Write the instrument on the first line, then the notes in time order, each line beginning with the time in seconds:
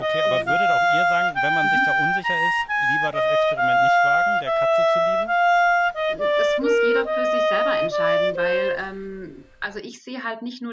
clarinet
0.00 D#5
0.45 F5
1.34 G5
2.22 A#5
2.67 G#5
3.12 D#5
3.56 F5
4.45 E5
5.26 F5
5.94 D#5
6.18 D5
6.61 A#4
7.05 D#5
7.90 D5
8.35 C5